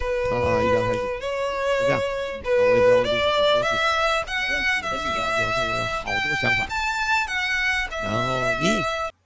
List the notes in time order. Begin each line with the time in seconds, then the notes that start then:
0.00 B4
1.20 C#5
2.44 B4
3.04 D5
3.62 E5
4.27 F#5
4.82 E5
6.06 G5
6.69 A5
7.27 F#5
7.90 E5